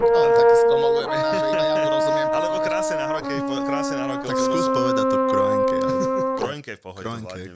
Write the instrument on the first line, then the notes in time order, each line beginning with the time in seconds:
trombone
0.00 A#3
1.07 D#4
3.21 C#4
4.27 C4